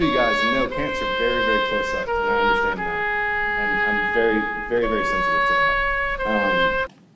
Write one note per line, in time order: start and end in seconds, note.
0.00 0.68 C#5
0.70 2.06 C5
2.06 2.75 A#4
2.77 4.81 G#4
4.81 6.18 C#5
6.18 6.87 C5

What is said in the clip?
you guys know cancer very, very close up, and I understand that. And I'm very, very, very sensitive to that. Um,